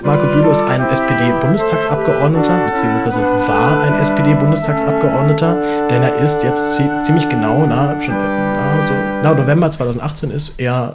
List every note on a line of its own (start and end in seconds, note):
0.00 0.78 G3
0.00 0.77 F4
0.00 0.42 B4
0.00 0.77 D5
0.42 0.77 A4
0.77 1.15 C4
0.77 1.55 E4
0.77 1.54 G4
0.77 2.31 E5
1.15 1.54 B3
1.55 2.32 A3
1.55 1.94 A4
1.55 1.91 C5
1.91 2.30 G4
1.91 2.29 B4
2.30 2.69 D4
2.30 2.69 F#4
2.30 3.09 A4
2.30 3.86 F#5
2.69 3.08 C#4
2.69 3.10 E4
3.09 3.47 B3
3.09 4.63 D4
3.09 4.62 B4
3.47 3.85 A3
3.86 4.61 G3
3.86 5.40 E5
4.61 5.38 A3
4.61 5.40 C#4
4.61 8.07 A4
5.40 8.09 D3
5.40 9.65 D4
5.40 8.09 F#5
8.07 9.63 G3
8.07 9.61 G4
8.07 9.65 B4